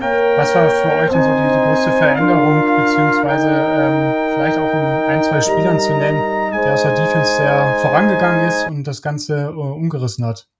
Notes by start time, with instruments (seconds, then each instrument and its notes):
0.00 tuba A#3, trombone A#4, horn C#5, trumpet G5
1.06 tuba C4, trombone D#4, horn C5, trumpet G#5
2.15 tuba D4, trombone F4, horn A#4, trumpet F5
3.25 tuba D#4, trombone D#4, trumpet G5
5.45 tuba G3, trumpet A#5
6.51 tuba G#3, horn C5, trumpet G#5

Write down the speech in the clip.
Was war für euch denn so die, die größte Veränderung, beziehungsweise ähm, vielleicht auch um ein, zwei Spielern zu nennen, der aus der Defense sehr vorangegangen ist und das Ganze äh, umgerissen hat?